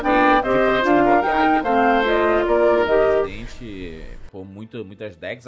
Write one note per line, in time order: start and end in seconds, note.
0.00 0.42 B3
0.00 0.41 D4
0.00 0.43 D5
0.00 0.43 G5
0.42 0.83 C4
0.42 0.81 G4
0.42 1.04 C5
0.42 0.83 D#5
0.81 1.24 D4
0.81 1.21 F4
0.81 1.22 F5
1.05 1.63 A#4
1.21 1.62 D#4
1.21 1.63 D#4
1.21 1.63 G5
1.63 2.44 A3
1.63 2.04 C4
1.63 2.44 C5
1.63 2.04 F5
2.04 2.85 F4
2.04 2.46 D#5
2.46 2.85 A#3
2.46 3.28 A#4
2.46 2.86 D5
2.85 3.26 D#3
2.85 3.29 G4
2.85 3.26 D#5